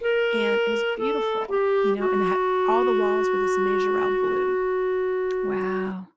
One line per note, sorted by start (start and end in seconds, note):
0.00 0.97 A#4
0.97 1.46 A4
1.48 1.97 G4
1.97 5.91 F#4